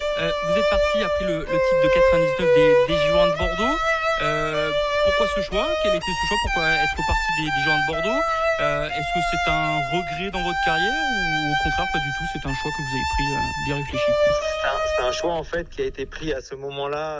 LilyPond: \new Staff \with { instrumentName = "violin" } { \time 4/4 \tempo 4 = 125 d''2. c''4~ | c''4 b'4 d''4 e''4~ | e''4. d''2 dis''8~ | dis''8 ais''4 g''4 a''4 g''8~ |
g''8 e''2 f''4.~ | f''4. g''2~ g''8~ | g''2 a''2~ | a''4 d''4 dis''2 | }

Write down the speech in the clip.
Euh, vous êtes parti après le, le, titre de 99 des, des Girondins de Bordeaux. Euh, pourquoi ce choix? Quel était ce choix? Pourquoi être parti des, des de Bordeaux? Euh, Est-ce que c'est un regret dans votre carrière ou au contraire pas du tout? C'est un choix que vous avez pris euh, bien réfléchi. C'est un, choix en fait qui a été pris à ce moment-là.